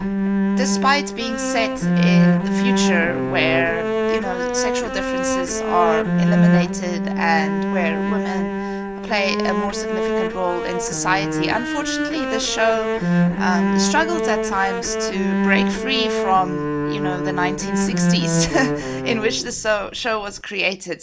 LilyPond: \new Staff \with { instrumentName = "cello" } { \time 4/4 \tempo 4 = 99 g2 c'4 f4 | g4 c4 a4 b4 | c'4 a4 f4 g4~ | g2. gis4 |
a4 ais4 dis4 dis'8 d'8 | c'8 ais8 a8 f8 g4 a4 | ais8 a8 g4 a4 d4~ | d4 g8 f8 e8 d8 c4 | }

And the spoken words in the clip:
despite being set in the future where, you know, sexual differences are eliminated and where women play a more significant role in society, unfortunately, the show um, struggled at times to break free from, you know, the 1960s in which the so- show was created.